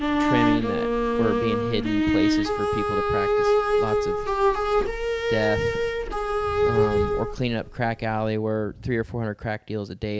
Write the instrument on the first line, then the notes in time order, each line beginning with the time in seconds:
viola
0.00 D4
0.62 A#3
1.85 D#4
2.44 G#4
4.26 G4
4.55 G#4
4.86 A#4
6.11 G#4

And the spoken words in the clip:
trimming that were being hidden places for people to practice lots of death um, or cleaning up crack alley where three or four hundred crack deals a day